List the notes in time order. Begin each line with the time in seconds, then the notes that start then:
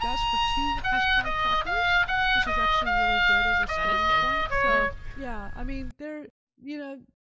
0.00 A#5
0.83 F#5
1.24 D#5
1.65 F5
2.07 F#5
2.46 D#5
2.85 F5
3.68 D#5
4.50 C#5